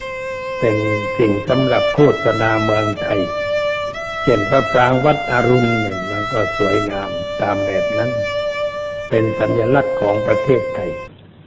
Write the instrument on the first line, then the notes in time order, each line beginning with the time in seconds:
violin
0.00 C5
1.47 D5
1.97 E5
2.96 D5
3.93 E5
4.92 F5
5.90 E5
6.89 D5
9.11 C5